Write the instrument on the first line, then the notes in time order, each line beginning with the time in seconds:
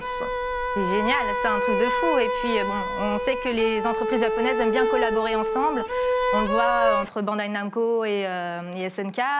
violin
0.00 B4
3.57 A4
5.88 B4
6.46 C#5